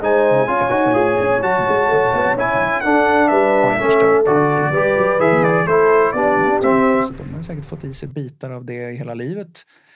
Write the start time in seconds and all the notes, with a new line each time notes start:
0.00 G#3 D#4 C5 G#5
0.47 C#4 F4 C#5
0.70 D#4 F#4
0.93 F4 G#4
1.19 C#4
1.41 F#3 F#4 A5
1.66 G#3
1.87 A3
2.13 B3
2.33 C#4 E4 G#5
2.80 D4 A4 F#5
3.27 G3 B4 E5
3.77 A3 C#4 A4
4.25 D3 F#4 D5
4.70 G3 G4 B4
4.97 F#3
5.19 E3 G#4 E5
5.43 D5
5.65 A3 E4 A4 C5
6.12 B3 D4 G4 D5
6.61 C4 E5